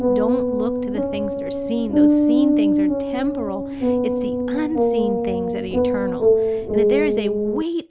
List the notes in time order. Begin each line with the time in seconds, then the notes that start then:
0.00 B3
0.94 C#4
1.92 D4
2.87 C#4
3.81 B3
4.74 A#3
5.73 B3
6.19 A3
6.68 G#3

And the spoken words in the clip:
don't look to the things that are seen. Those seen things are temporal, it's the unseen things that are eternal. And that there is a weight